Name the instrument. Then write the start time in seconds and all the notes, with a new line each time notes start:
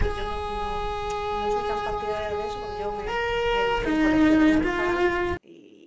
cello
0.01 G#4
3.07 A#4
3.84 D#4
4.63 F4